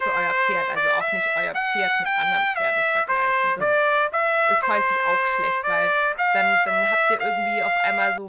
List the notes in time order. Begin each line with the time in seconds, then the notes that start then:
0.00 C5
0.75 D5
1.00 E5
1.53 F#5
2.05 G5
2.55 E5
3.08 C5
3.59 D5
4.12 E5
4.62 C5
5.63 D5
6.17 F5
6.66 E5
7.19 F5